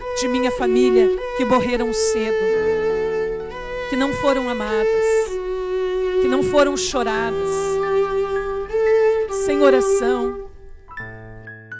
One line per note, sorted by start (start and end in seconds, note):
0.00 0.59 B4
0.59 1.17 F#4
1.17 1.75 B4
1.75 3.50 A4
3.50 4.68 B4
4.68 5.25 A4
5.25 6.87 F#4
6.92 8.68 G4
8.69 9.28 A4
9.28 10.46 G4